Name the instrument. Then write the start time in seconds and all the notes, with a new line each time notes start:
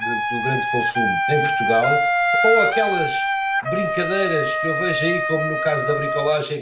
trumpet
0.00 G#5
0.94 G5
1.83 F5
2.71 G5
3.64 D#5